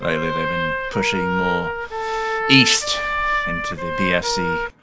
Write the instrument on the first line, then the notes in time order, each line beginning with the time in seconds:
oboe
0.00 C5
0.93 A#4
1.90 A4
2.80 D5
3.77 C5
4.22 A#4